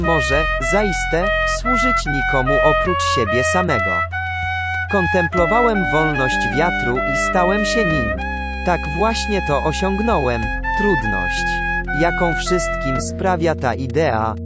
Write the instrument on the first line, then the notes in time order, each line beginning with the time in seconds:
trumpet
0.02 D#5
0.60 E5
0.79 F#5
1.20 D#5
1.64 E5
2.05 F#5
2.45 D#5
2.86 C#5
3.25 D#5
3.68 E5
4.11 F#5
4.88 G#5
5.31 E5
5.73 F#5
6.14 G#5
6.52 F#5
6.95 E5
7.34 D#5
8.17 G#5
10.62 A5
11.03 G#5
11.86 F#5
12.45 E5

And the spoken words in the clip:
może, zaiste, służyć nikomu oprócz siebie samego. Kontemplowałem wolność wiatru i stałem się nim. Tak właśnie to osiągnąłem. Trudność, jaką wszystkim sprawia ta idea,